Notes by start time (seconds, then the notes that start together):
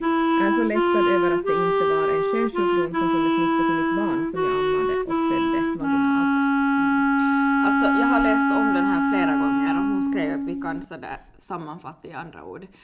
0.00 E4
0.72 F4
1.43 G4
2.52 F4
2.91 E4
4.32 F#4
5.05 E4
5.77 C#4